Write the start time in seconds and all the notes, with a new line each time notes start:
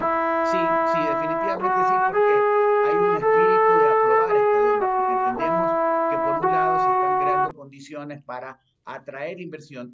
0.00 E4
1.60 F#4
2.13 G#4
3.21 A4
4.28 G#4
4.81 F#4
5.38 E4
6.42 F#4